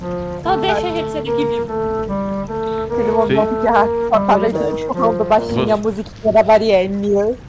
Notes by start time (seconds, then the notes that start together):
0.00 F3
0.43 A3
1.25 A#3
1.66 A3
2.07 G3
2.47 A3
2.88 A#3
3.33 A3
3.70 A#3
4.12 G3
4.50 D#3
4.93 F3
5.35 A#2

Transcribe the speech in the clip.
Só deixa a gente sair daqui vivo. Aquele momento que a só tava Verdade. sussurrando baixinho a musiquinha da Marielle.